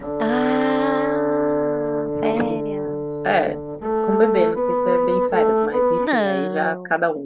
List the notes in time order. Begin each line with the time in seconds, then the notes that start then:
0.00 D3
3.80 A3
4.54 B3
5.30 A3
5.71 B3